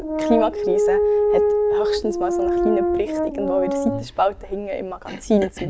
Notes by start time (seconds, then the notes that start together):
0.00 D#4
0.52 G#4
2.04 F4
3.04 D#4
3.29 C#4